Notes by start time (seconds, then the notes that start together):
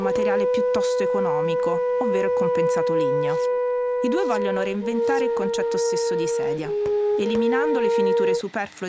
0.00 B4
4.81 A#4
6.63 G#4
7.22 A#4